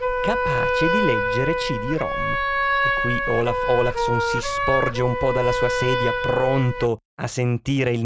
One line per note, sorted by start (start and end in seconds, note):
0.00 1.97 B4
1.97 3.44 C#5
3.44 3.93 B4
3.94 4.42 A#4
4.42 4.91 C#5
4.94 6.87 B4